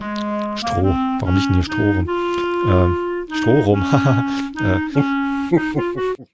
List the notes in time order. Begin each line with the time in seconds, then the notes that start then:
0.00 G#3
0.61 A#3
0.82 C4
1.22 C#4
1.66 D#4
2.05 F4
3.27 D#4
3.70 C#4
4.52 D#4
4.91 C#4
5.53 D#4
5.75 F4
5.94 F#4